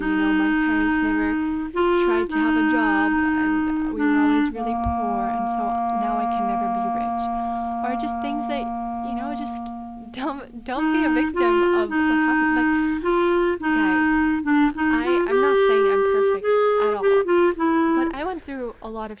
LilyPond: \new Staff \with { instrumentName = "clarinet" } { \time 4/4 \tempo 4 = 106 dis'2. f'4 | dis'2. d'4 | ais1~ | ais1~ |
ais2. dis'4 | f'4 dis'2 f'4 | dis'4. d'8 dis'8 f'8 g'4~ | g'4 gis'4 g'8 f'8 e'4 | }